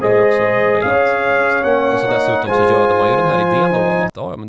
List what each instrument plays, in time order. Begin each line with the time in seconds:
0.00 tuba G#3, trombone G#4, horn C5, trumpet D#5
0.81 tuba C#4, horn C#5, trumpet F5
1.63 tuba A#3, trombone C#4, trumpet F#5
2.06 trombone D#4
2.46 tuba G#3, trombone F4, horn C5, trumpet G#5
3.30 tuba F3
3.71 trombone D#4